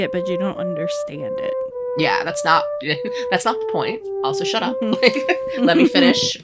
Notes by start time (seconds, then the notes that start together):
0.00 C5
0.54 D5
1.13 C5
1.70 B4
2.27 D5
2.87 B4
3.43 A4
3.99 G4
4.57 C5
5.77 B4